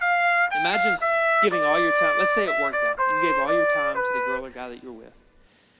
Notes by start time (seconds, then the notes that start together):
0.00 F5
0.50 G5
0.72 F5
1.00 E5
1.51 D5
2.46 E5
2.72 D5
2.98 C5
3.46 D5
3.94 B4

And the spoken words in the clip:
Imagine giving all your time. Let's say it worked out. You gave all your time to the girl or guy that you're with.